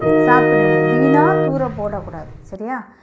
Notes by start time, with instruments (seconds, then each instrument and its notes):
0.00 tuba D#3, trombone A#3, horn F#4, trumpet D#5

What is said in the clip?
சாப்பிடணும். வீணாக தூர போடக்கூடாது. சரியா?